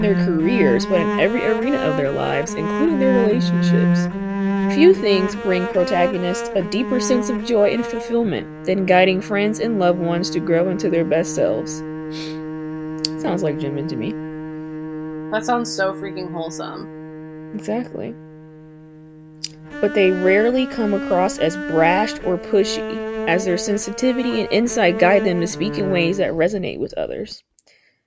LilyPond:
\new Staff \with { instrumentName = "cello" } { \time 4/4 \tempo 4 = 73 f8 g8 gis8 ais8 c'8 ais8 gis8 g8 | f4 g4 gis8 ais8 c'8 ais8 | gis4 ais4 dis2~ | dis1~ |
dis1~ | dis1 | d'4 cis'4 d'4 a4~ | a4 ais4 a4 d4 | }